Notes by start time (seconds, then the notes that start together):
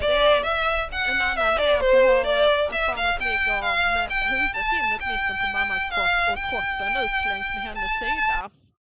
0.01 D5
0.43 E5
0.92 F#5
1.36 E5
1.58 D5
1.80 C5
2.24 D5
2.71 E5
2.96 F5
3.20 G5
3.61 F5
4.09 G5
4.53 A5
5.00 G5
5.90 F5
6.35 G5
7.75 A5